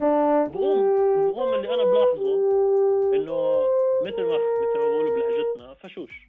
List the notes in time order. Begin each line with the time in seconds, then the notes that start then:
0.00 D4
0.54 G4
1.37 C5
1.65 B4
2.16 G4
3.28 C5
4.09 A#4